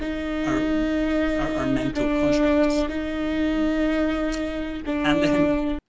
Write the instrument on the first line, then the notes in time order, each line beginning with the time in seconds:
viola
0.00 D#4
1.94 D4
2.88 D#4
4.86 D4